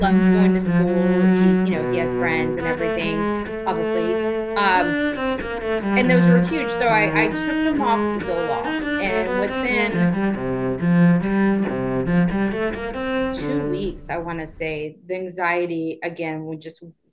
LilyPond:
\new Staff \with { instrumentName = "cello" } { \time 4/4 \tempo 4 = 139 fis4. f8 fis2 | b,2 b8 a8 gis4 | a2. d'4 | c'8 ais8 a8 g8 f4 ais4 |
dis4 dis'4 gis4 ais4 | dis'8 d'8 a8 b8 c'8 gis8 f8 g8 | c4 f4 g4 c4 | f8 g8 a8 ais8 c'4 d4 | }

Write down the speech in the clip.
loved going to school. He, you know, he had friends and everything, obviously. Um, and those were huge. So I, I took him off Zoloft, and within two weeks, I want to say the anxiety again would just